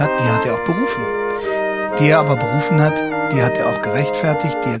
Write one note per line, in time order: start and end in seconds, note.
0.00 0.46 C4
0.00 0.47 D#4
0.00 0.24 G4
0.00 0.46 C5
0.24 0.47 A4
0.46 0.94 A#3
0.46 1.42 F4
0.46 1.89 A#4
0.46 1.41 D5
0.99 1.42 G#3
1.42 1.89 G3
1.42 2.35 D#4
1.42 1.90 D#5
1.89 2.36 G#3
1.89 2.36 C5
1.89 2.87 F5
2.35 2.87 A#3
2.35 2.82 D4
2.35 3.81 A#4
2.86 3.33 D#3
2.86 3.09 D#4
2.86 3.11 G5
3.09 3.31 D4
3.09 3.35 F5
3.31 3.80 G3
3.31 4.26 D#4
3.31 3.82 D#5
3.81 4.28 G#3
3.81 4.29 C5
3.81 4.76 F5
4.29 4.76 A#3
4.29 4.76 D4
4.29 4.53 A#4
4.53 4.76 G#4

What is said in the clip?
hat, die hat er auch berufen. Die er aber berufen hat, die hat er auch gerechtfertigt, die er